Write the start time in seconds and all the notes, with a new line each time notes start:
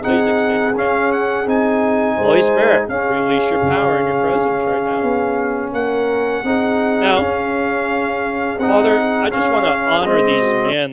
0.00 C4 D#4 G#4 F#5
0.75 C#4 F5
1.12 F#5
1.46 C4 D#4 G#5
2.15 G#3 C5
2.88 C#4 G#4 F5
3.62 C#3
4.32 C#4
5.03 B3
5.72 A#3 A#4 F#5
6.43 C4 D#4 G#4
7.16 C#4 F5
8.58 C4 D#4 F#5
9.29 C#4 F5
9.35 C#4
10.03 G#3 C4 D#5
10.39 F#4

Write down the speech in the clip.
please extend your hands. Holy Spirit, release your power and your presence right now. Now, Father, I just want to honor these men